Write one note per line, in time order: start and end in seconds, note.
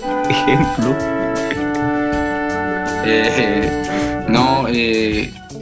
0.00 0.77 B3
0.00 0.76 D4
0.00 0.78 B4
0.00 0.76 G5
0.76 1.54 C#4
0.76 1.53 E4
0.76 4.60 A4
0.76 1.53 E5
1.54 4.23 D4
1.54 3.08 D4
1.54 4.60 F#5
3.08 3.84 D3
3.85 4.22 D4
4.22 4.60 C#4
4.22 4.60 E4